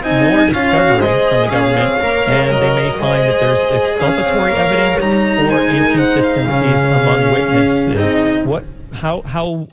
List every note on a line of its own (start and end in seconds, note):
0.00 0.50 C4
0.00 0.52 D#4
0.00 0.52 D#5
0.00 0.53 G#5
0.52 0.98 C#4
0.52 0.74 F4
0.52 0.99 C#5
0.52 1.01 F5
0.74 0.99 F#4
0.98 1.47 G#3
0.98 1.48 C5
0.98 1.49 D#5
1.04 2.00 G#4
1.49 1.74 C#4
1.49 2.99 C#5
1.49 2.48 F5
1.75 2.00 C4
2.00 2.27 A#3
2.00 2.99 A#4
2.27 2.49 G#3
2.49 2.99 F#3
2.49 3.99 D#5
2.99 3.98 G#3
2.99 4.48 G#4
2.99 3.95 C5
3.95 4.23 C#4
3.95 5.44 C#5
3.95 4.98 F5
4.23 4.48 C4
4.49 4.72 A#3
4.49 4.98 A#4
4.72 4.97 G#3
4.99 5.47 G3
4.99 6.48 D#4
4.99 5.49 A#5
5.47 6.47 G#3
5.47 5.73 C5
5.47 5.97 G#5
5.76 5.96 A#4
5.96 6.45 C5
5.96 6.22 F#5
6.22 7.96 F5
6.45 7.45 C#3
6.45 7.95 C#4
6.45 8.44 G#4
7.45 7.94 C#4
7.95 8.46 C4
7.95 8.45 D#4
7.95 8.46 D#5